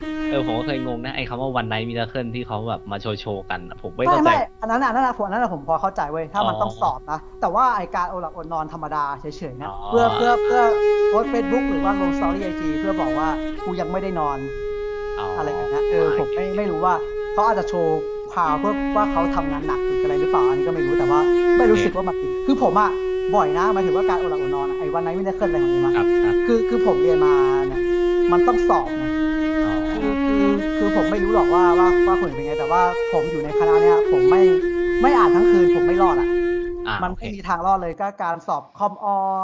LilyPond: \new Staff \with { instrumentName = "viola" } { \time 4/4 \tempo 4 = 52 dis'4 fis'2.~ | fis'1~ | fis'8. gis'4 cis'4 dis'4 gis'16~ | gis'1 |
cis'4 fis'4 f'4 fis'4~ | fis'2 f'4 fis'4 | f'4 dis'4 cis'8 dis'8 f'4 | ais'4 gis'8 fis'8 f'2 | }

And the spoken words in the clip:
เออผมก็เคยงงนะไอ้คำว่าวันไนมิราเคิลที่เขาแบบมาโชว์โชว์กันอะผมไม่ไม่เข้าใจไม่อันนั้นอันนั้นอะผมอันนั้นอะผมพอเข้าใจเว้ยถ้ามันอ๋อต้องสอบนะ แต่ว่าไอการโอหลับอดนอนธรรมดาเฉยๆนะอ๋อเพื่อเพื่อเพื่ออ่าโพสเฟซบุ๊กหรือว่าลงสตอรี่ไอจีเพื่อบอกว่ากูยังไม่ได้นอนอ๋อออะไรแบบนี้เออผมไม่ไม่รู้ว่าเขาอาจจะโชว์ข่าวเพื่อว่าเขาทำงานหนักหรืออะไรหรือเปล่าอันนี้ก็ไม่รู้แต่ว่าไม่รู้สึกว่ามันดีคือผมอะบ่อยนะหมายถึงว่าการโอหลับอดนอนอะไอ้วันไหนไม่ได้เคลื่อนอะไรของเอ็มอะครับครับคือคือผมเรียนมาเนี่ยมันต้องสอบไงอ๋อคือคือคือผมไม่รู้หรอกว่าว่าว่าคนอื่นเป็นไง แต่ว่าผมอยู่ในคณะเนี้ยผมไม่ไม่อ่านทั้งคืน ผมไม่รอดอะอ่ามันโอเคไม่มีทางรอดเลยก็การสอบคอมอ